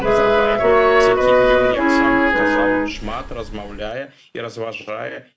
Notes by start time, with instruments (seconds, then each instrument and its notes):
0.00 bassoon G#3, clarinet G#4, oboe B4, flute E5
0.58 bassoon A#3, clarinet F#4, oboe C#5
1.16 bassoon B3, oboe B4, flute D#5
1.73 bassoon C#4, clarinet E4, oboe G#4, flute C#5
2.32 bassoon G#3, clarinet D#4, flute B4